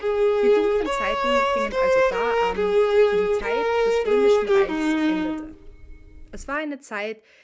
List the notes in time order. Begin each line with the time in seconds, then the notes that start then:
0.00 G#4
0.85 C#5
1.72 C5
2.12 A#4
2.55 G#4
3.43 A#4
4.04 G#4
4.47 G4
4.68 D#4